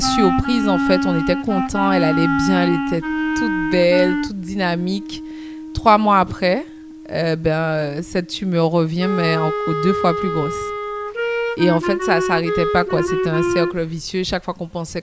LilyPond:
\new Staff \with { instrumentName = "clarinet" } { \time 4/4 \tempo 4 = 140 c'4 cis'2~ cis'8 c'8 | cis'2. dis'4~ | dis'4 d'4 dis'2~ | dis'1~ |
dis'1~ | dis'4 gis'2.~ | gis'2 ais'4 dis'8 f'8 | fis'4 gis'4 fis'16 f'16 fis'8 f'4 | }